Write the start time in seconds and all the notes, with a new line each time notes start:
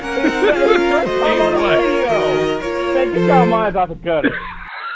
0.00 A#3 C#4 A#4 F#5
0.24 C4 D#4
0.51 C#4 F4 G#4 F5
0.76 A#4
1.02 A3 F#4 C5 D#5
1.32 F4
1.55 A#3 A#4 C#5
2.06 D#3 F#4 D#5
2.61 A#3 F4 C#5
3.12 F3 A4 C5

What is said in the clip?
we're- It's his first time on the What? radio. Man, get y'all minds out the gutter.